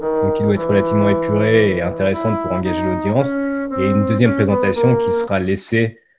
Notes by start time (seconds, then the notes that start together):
0.00 D#3
0.54 E3
2.12 E4
2.63 D#4
3.17 C#4
3.69 C4
4.22 C#4
4.47 B3
4.74 A#3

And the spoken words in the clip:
donc qui doit être relativement épurée et intéressante pour engager l'audience, et une deuxième présentation qui sera laissée